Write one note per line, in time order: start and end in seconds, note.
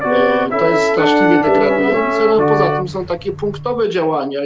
0.00 0.51 B3
0.00 0.49 F#4
0.00 0.50 B4
0.00 0.47 D5
0.50 0.95 C#4
0.50 0.97 E4
0.50 1.44 A4
0.50 0.97 E5
0.95 1.42 D4
0.95 1.67 D4
0.95 1.43 F#5
1.43 1.90 G3
1.43 1.90 B4
1.43 2.37 E5
1.67 1.79 C#4
1.79 1.90 B3
1.90 2.36 A3
1.90 2.38 C#4
1.90 2.84 A4
2.36 2.83 D3
2.36 2.85 F#4
2.36 2.85 D5